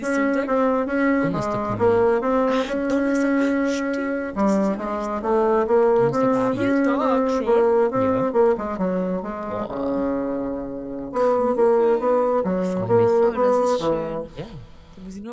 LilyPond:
\new Staff \with { instrumentName = "bassoon" } { \time 4/4 \tempo 4 = 135 cis'4 c'4 cis'4 gis4 | ais4 c'4 cis'2~ | cis'4.~ cis'16 g4 gis4 a16~ | a8. ais4 c'4 cis'4 c'16~ |
c'8. ais4 c'4 ais8 gis8 fis16~ | fis8. gis4 cis2~ cis16~ | cis4 b4 ais4 b4 | fis4 ais4 b4 e4 | }